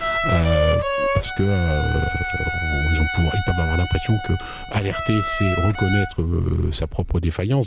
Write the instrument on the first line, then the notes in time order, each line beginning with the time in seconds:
violin
0.00 E5
0.44 D5
0.81 C#5
1.24 F#5
4.91 E5
5.74 F#5